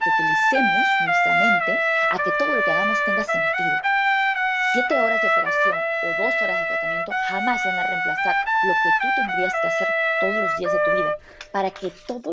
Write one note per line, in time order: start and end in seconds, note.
0.00 0.54 A5
0.54 1.07 G5
1.07 1.60 F5
1.60 2.14 E5
2.17 3.26 D5
3.27 3.53 E5
3.53 3.81 F#5
3.83 4.35 G5
4.35 4.89 F#5
4.90 5.44 E5
5.45 5.72 D5
5.72 7.08 E5
7.10 8.17 F#5
8.17 8.44 G5
8.46 9.00 A5
9.00 9.27 G5
9.28 9.53 F#5
9.53 10.62 E5
10.64 11.19 D5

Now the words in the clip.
que utilicemos nuestra mente, a que todo lo que hagamos tenga sentido. siete horas de operación o dos horas de tratamiento jamás van a reemplazar lo que tú tendrías que hacer todos los días de tu vida para que todo